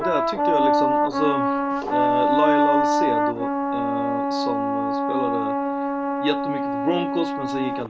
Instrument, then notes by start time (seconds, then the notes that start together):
trombone
0.00 E4
0.35 D4
1.10 C#4
1.89 D4
3.35 C#4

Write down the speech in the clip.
där tyckte jag liksom, alltså eh, Lyle Alcedo eh, som eh, spelade jättemycket för Broncos men sen gick han